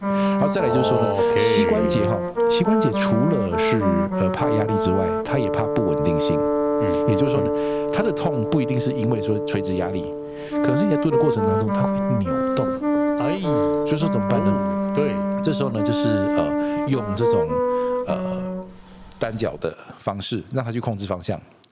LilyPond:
\new Staff \with { instrumentName = "bassoon" } { \time 4/4 \tempo 4 = 103 g4 a4 ais4 f4 | ais8 a8 g4 a8 g8 fis8 d8 | a4 d2.~ | d1~ |
d2 d'4 ais8 a8 | g4 c'4 d'4 d4 | g2. d'4~ | d'4 gis8 ais8 b4 fis4 | }